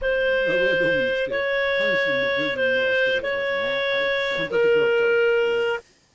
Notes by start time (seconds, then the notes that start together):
0.01 C5
1.30 C#5
2.56 C5
3.22 C#5
4.50 A#4